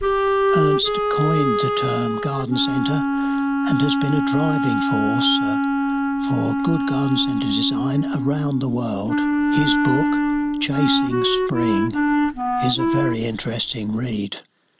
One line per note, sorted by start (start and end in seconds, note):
0.01 0.82 G4
0.82 2.46 G#4
2.47 9.04 C#4
9.05 10.68 D4
10.68 11.08 C#4
11.08 11.49 F#4
11.50 11.90 E4
11.90 12.31 D4
12.33 12.74 B3
12.74 13.15 E4